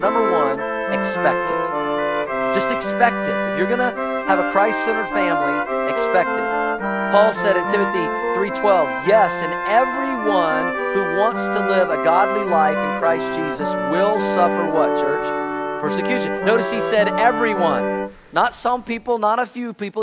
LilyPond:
<<
  \new Staff \with { instrumentName = "clarinet" } { \time 4/4 \tempo 4 = 106 a'4 c''2 d''4 | e''4 d''2 e''8 f''8 | g''4 f''4 e''4 f''4 | g''4 a''2 g''4 |
a''2. g''4 | f''4 e''4 d''4 c''4 | d''4 b'4 a'2 | b'4 cis''4 d''4 b'4 | }
  \new Staff \with { instrumentName = "trumpet" } { \time 4/4 e'4 a'2~ a'8 b'8 | c''4 b'2 c''4~ | c''4. b'8 c''2 | ais'4 a'8 ais'8 c''2~ |
c''2 d''2 | b'4 c''4 b'4 g'4 | a'4 g'4 fis'2 | g'2 a'4. g'8 | }
  \new Staff \with { instrumentName = "trombone" } { \time 4/4 c'4 e'4 f'2 | g'1~ | g'4 f'4 g'4 c'8 d'8 | e'4 f'2 e'4 |
f'2. g'4~ | g'2~ g'8 f'8 e'4 | d'1~ | d'4 e'4 d'2 | }
  \new Staff \with { instrumentName = "bassoon" } { \time 4/4 a4. g8 f8 e8 d4 | c4 g2 c'8 d'8 | dis'4 d'4 c'8 ais8 a4 | g4 f8 g8 a8 ais8 c'4 |
f4 f'8 e'8 d'8 c'8 b4 | g4 c'4 g4 c4 | fis4 g4 d2 | g4 fis8 e8 fis8 d8 g4 | }
>>